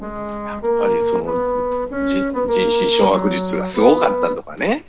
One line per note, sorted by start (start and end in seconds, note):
0.00 0.61 G#3
0.61 1.23 A#3
1.25 1.86 B3
1.90 2.33 C#4
2.33 2.47 B3
2.47 3.09 A#3
3.12 3.73 F#3
3.73 4.35 B3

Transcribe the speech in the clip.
やっぱりその人心掌握術がすごかったとかね。